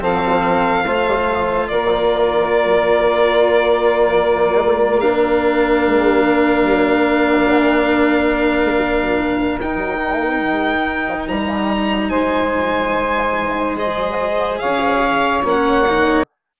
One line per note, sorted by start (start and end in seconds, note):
0.00 0.83 F3
0.00 0.84 C4
0.00 0.84 A4
0.00 1.68 F5
0.85 1.69 A3
0.85 5.01 F4
0.85 1.68 C5
1.68 9.61 A#3
1.68 12.09 A#4
1.68 5.00 D5
5.00 9.59 D4
5.00 9.58 F5
9.61 11.28 D#4
9.61 13.76 D#4
9.61 11.27 G5
11.27 12.10 G3
11.27 12.09 A#5
12.09 14.60 G#3
12.09 14.59 C5
12.09 13.75 G#5
13.76 15.42 G#4
13.76 14.58 D#5
14.58 15.44 C#4
14.58 16.23 C#5
14.58 15.42 F5
15.44 16.23 A#3
15.44 15.85 C#4
15.44 16.23 F#5
15.87 16.23 D#4